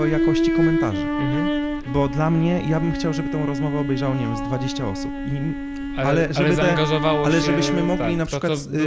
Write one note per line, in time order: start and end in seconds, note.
0.00 0.91 E4
0.91 1.82 D4
1.85 6.38 C#4
6.38 8.20 D4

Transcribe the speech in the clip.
o jakości komentarzy. Mhm. Bo dla mnie, ja bym chciał, żeby tę rozmowę obejrzało, nie wiem, z 20 osób. I Ale, Ale ale, żeby te- zaangażowało ale się, żebyśmy mogli tak, na przykład to, y,